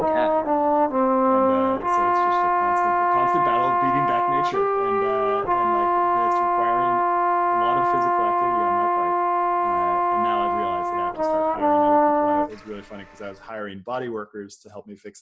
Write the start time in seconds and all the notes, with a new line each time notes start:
0.00 D#4
0.45 D4
0.89 C4
1.81 F4
4.53 G4
5.45 F4
11.14 D#4
11.58 D4